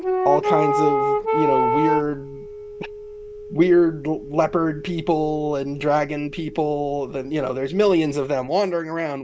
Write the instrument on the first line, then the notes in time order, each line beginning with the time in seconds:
saxophone
0.00 F#4
0.40 G#4
1.23 A4
2.02 G#4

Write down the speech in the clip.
all kinds of, you know, weird weird leopard people and dragon people then you know there's millions of them wandering around